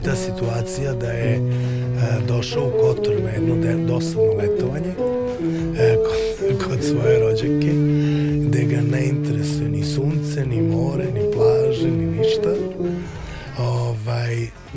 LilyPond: \new Staff \with { instrumentName = "tuba" } { \time 4/4 \tempo 4 = 148 fis2. b,4~ | b,2~ b,16 b8 a8 gis8 fis16~ | fis16 e2 a8 gis8 fis8.~ | fis16 b4 e4 a4. g16~ |
g16 fis8 d8 a4 d4.~ d16~ | d1~ | d2 e4 fis8 gis8 | a4 e4 a8 gis8 fis8 f8 | }